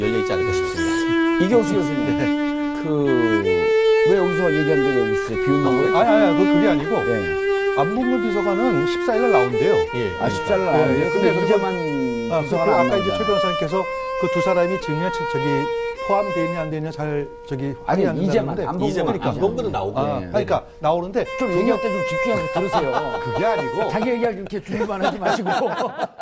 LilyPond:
\new Staff \with { instrumentName = "violin" } { \time 4/4 \tempo 4 = 79 fis'4 e'4 d'2 | e'8 a'4 g'4. fis'4 | d'4 g'4. f'4. | g'8 a'8 ais'2.~ |
ais'8 c''8 d''4 c''4. ais'8~ | ais'4 c''4 ais'2~ | ais'1 | c''2 ais'2 | }